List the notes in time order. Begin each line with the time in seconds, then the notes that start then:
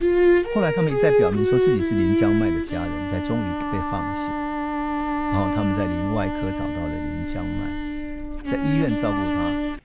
0.00 F4
0.44 A#4
0.88 G#4
1.34 F#4
1.78 E4
2.68 D4
8.44 C#4
8.88 D4